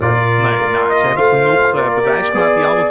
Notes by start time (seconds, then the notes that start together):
0.00 A#2 F4 A#4 D5
0.59 A#3
0.88 D#5
1.15 A3 C5 F5
1.74 A#3 A#4 D5
2.03 G4
2.32 B3 G#4 D5